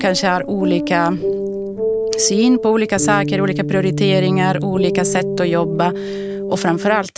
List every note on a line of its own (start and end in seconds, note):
0.00 0.59 C#4
0.59 1.18 D4
1.20 1.76 G3
1.76 2.94 A3
2.96 4.72 D3
4.72 7.06 G3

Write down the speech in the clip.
kanske har olika syn på olika saker, olika prioriteringar, olika sätt att jobba. Och framför allt